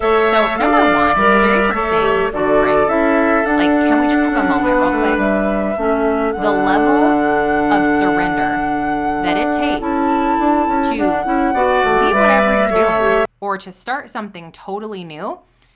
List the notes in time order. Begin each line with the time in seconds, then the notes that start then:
0.00 A3 A4 C#5 E5
0.57 D4 D5 F5
1.15 G3 A#4 E5
1.73 A3 A4 C#5
2.01 G4
2.33 D3 F#4 A4 D5
2.87 C#4 E4 E5
3.44 D4 F#5
4.30 C#4
4.60 B3 B4
4.91 A3
5.17 G3 E5
5.76 A3 C#4 A4
6.32 D3 D4 F#5
9.24 D4
9.79 C#4 E4 A5
10.38 D4
10.67 C#4
10.96 D4 F#5
11.24 C#4 E4
11.53 B3 F#4 D5
11.83 A3
12.11 G3 B4 E5
12.69 A3 A4 C#5
13.00 G4